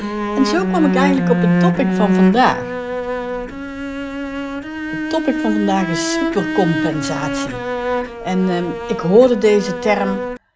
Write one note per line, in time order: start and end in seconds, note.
0.00 0.57 G#3
0.57 1.15 F#3
1.16 1.74 F3
1.76 2.33 F#3
2.33 3.48 B3
3.49 4.62 C#4
4.62 5.75 D#4
5.75 6.33 E4
6.35 6.92 D#4
6.92 7.49 C#4
7.50 8.05 B3
8.05 9.20 A#3
9.25 10.37 B3